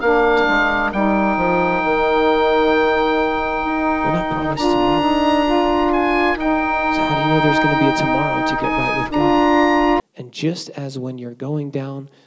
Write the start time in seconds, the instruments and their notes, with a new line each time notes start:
0.00 bassoon A#3, saxophone D4, violin A#4, oboe F5
0.48 bassoon G#3
0.92 bassoon G3, saxophone D#4, oboe G5
1.36 bassoon F3
1.83 bassoon D#3
3.64 bassoon D#4
4.55 bassoon D4, saxophone F4, oboe A#5
5.00 saxophone D#4
5.45 saxophone F4
5.92 oboe G#5
6.36 bassoon D#4, saxophone D#4, oboe G5
8.62 oboe G#5
9.09 bassoon D4, saxophone F4, oboe A#5